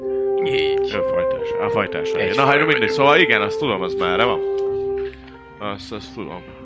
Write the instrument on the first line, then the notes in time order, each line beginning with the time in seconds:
horn
0.00 G4
0.91 C5
1.38 A#4
1.85 A4
3.73 G4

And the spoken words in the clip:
Így. Ő fajtásá, a fajtásái. Egy Na, hát mindegy, szóval igen, azt tudom, az már van. Azt, azt tudom.